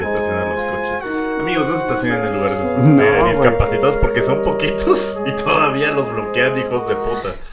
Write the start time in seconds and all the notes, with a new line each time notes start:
0.00 G#3 D#4 C5 G#5
0.55 F4
1.01 D#4 F#4 A#4 F#5
1.54 C5
2.07 C#4 G#4 C#5 F5
2.62 B3
3.10 A#3 A#4
3.66 G#3
4.14 G3 D#5
5.15 G#3 G#4
6.23 C5
6.72 F#4 A#4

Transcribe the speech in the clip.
estacionan los coches. Amigos, no se estacionen en lugares de, No, discapacitados porque son poquitos y todavía los bloquean, hijos de puta.